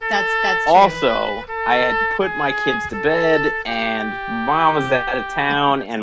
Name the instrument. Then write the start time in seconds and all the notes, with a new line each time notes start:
oboe
0.00 A4
0.73 B4
1.47 A4
2.20 G#4
2.92 A4
3.66 G4